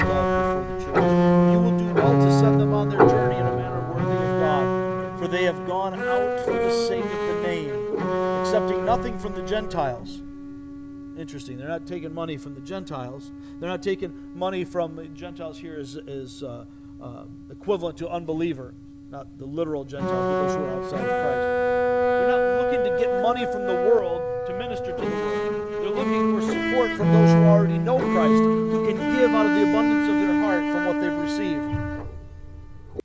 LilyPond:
\new Staff \with { instrumentName = "double bass" } { \time 4/4 \tempo 4 = 60 fis4 f4 cis4 b,4 | fis2 b8 ais8 gis4 | fis2 cis'2~ | cis'1~ |
cis'1 | fis4 b2.~ | b4 gis4 a8 e'8 e4 | a4 d'2. | }